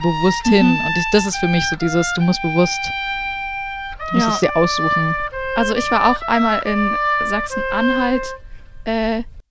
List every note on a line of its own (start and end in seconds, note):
0.00 0.43 A#5
0.43 1.31 A5
1.32 1.76 G5
1.79 2.19 F5
2.19 3.95 G5
3.99 4.42 D#5
4.42 5.30 D5
5.31 5.75 C5
5.75 6.19 D5
6.20 6.64 E5
6.64 7.49 D5
7.49 8.38 C5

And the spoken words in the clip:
bewusst Mhm. hin. Und ich, das ist für mich so dieses, du musst bewusst, du musst Ja. es dir aussuchen. Also ich war auch einmal in Sachsen-Anhalt, äh,